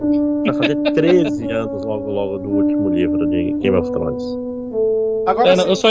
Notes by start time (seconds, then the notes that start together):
0.00 D4
1.41 C#4
2.48 D4
3.62 B3
4.71 A3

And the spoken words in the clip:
Vai fazer 13 anos logo logo do último livro de Game of Thrones. Agora, é, não, eu só.